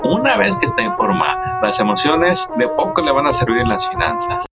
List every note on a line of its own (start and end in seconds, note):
0.00 0.48 D#4
0.48 0.98 F4
1.00 2.49 F#4
2.49 2.97 D#4
2.97 3.47 F4
3.48 3.95 F#4
3.95 4.45 F4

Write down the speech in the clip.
Una vez que está informado, las emociones de poco le van a servir en las finanzas.